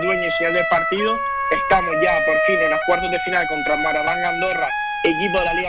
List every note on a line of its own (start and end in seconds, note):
0.00 0.94 E5
0.98 1.90 C#5
1.90 2.81 D#5
2.81 4.68 F#5
4.68 5.62 G#5